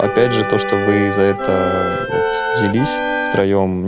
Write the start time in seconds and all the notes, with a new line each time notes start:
0.00 G3 G4 B4 D5
1.37 C4 C5 E5
1.73 B3
2.07 A3 A4 F#5
2.74 B3 D4 B4 G5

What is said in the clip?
опять же, то, что вы за это вот взялись втроем,